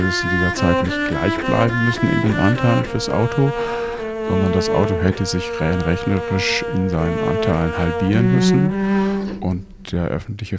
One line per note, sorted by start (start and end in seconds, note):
0.00 0.56 F4
0.56 0.84 C4
0.88 1.12 D4
1.12 1.41 E4
1.42 1.69 C4
1.69 1.97 F4
1.97 2.25 E4
2.31 2.55 D4
2.55 2.84 C4
2.84 3.97 A#3
3.97 5.12 A3
5.15 6.99 A#3
6.99 7.54 A3
7.54 8.11 A#3
8.12 8.70 F#3
8.70 9.27 G3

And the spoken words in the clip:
es in dieser Zeit nicht gleich bleiben müssen in den Anteilen fürs Auto, sondern das Auto hätte sich rein rechnerisch in seinen Anteilen halbieren müssen. Und der öffentliche